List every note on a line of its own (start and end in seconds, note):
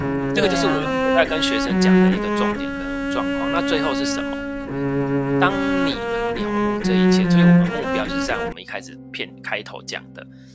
0.00 0.42 C#3
0.45 0.82 C#4
0.82 1.25 C4
1.28 1.69 C#4
1.69 2.12 F#3
2.15 2.55 G#3
2.55 4.67 C#4
4.69 5.50 C#3
5.50 5.92 C#4
5.92 6.35 A#3
6.38 6.80 G#3
6.83 7.23 F#3
7.23 7.66 F3
7.67 7.83 A#3
7.83 8.04 C4
8.07 8.29 C#4
8.30 8.51 A#3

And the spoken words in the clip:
这个就是我我在跟学生讲的一个重点跟状况。那最后是什么？当你能了悟这一切，所以我们目标就是在我们一开始片开头讲的。